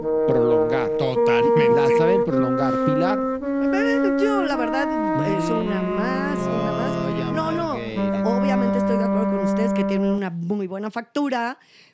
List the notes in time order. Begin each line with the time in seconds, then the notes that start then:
0.00 D#3
1.13 A#3
2.28 C4
3.40 C#4
4.51 D#4
5.64 G#3
7.95 G3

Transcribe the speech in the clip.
prolongar. Totalmente. La saben prolongar. Pilar, Yo, la verdad, es una más, una más. No, no. Obviamente ay. estoy de acuerdo con ustedes que tienen una muy buena factura.